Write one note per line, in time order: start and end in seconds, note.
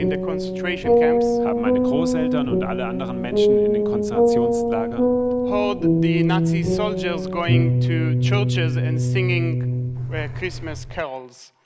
0.00 0.83 F#3
0.84 1.64 A#3
1.64 2.47 B3
2.50 3.31 F#3
3.31 4.14 G#3
4.14 4.97 A#3
4.97 5.80 B3
5.80 6.63 E3
6.64 7.47 F#3
7.47 9.97 B2